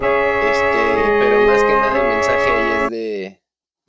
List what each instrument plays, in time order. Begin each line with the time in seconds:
0.00 tuba C#4, saxophone G#4, flute C#5, trumpet E5
0.96 tuba G#3, trumpet D#5
1.47 flute C5
1.91 tuba C#4, flute C#5, trumpet E5